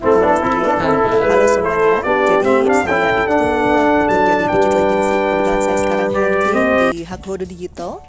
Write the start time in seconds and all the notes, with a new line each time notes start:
0.00 A3 C4 E4 A4
0.20 B3 D4
0.41 C4 E4
0.60 B3 D4
0.81 C4 E4 A4
1.05 A3
1.20 G#3 B4
1.60 A3 A4 C5
2.02 B3 D4 G4 D5
2.43 C4 E5
2.65 D4 F5
2.84 C#4 E4 A4 G5
3.26 D4 F#5
4.08 F#3 A5
4.47 G3 B4 G5
6.13 G4 D5
6.52 C4 C5 D#5